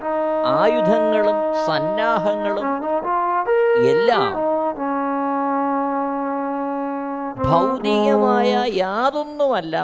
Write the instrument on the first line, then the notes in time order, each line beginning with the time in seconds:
trombone
0.00 D#4
2.59 C#4
2.81 D#4
3.03 F4
3.45 A#4
4.13 G4
4.33 D#4
4.75 C#4
7.36 C4
7.81 G#3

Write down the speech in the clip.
ആയുധങ്ങളും സന്നാഹങ്ങളും എല്ലാം ഭൗതികമായ യാതൊന്നുമല്ല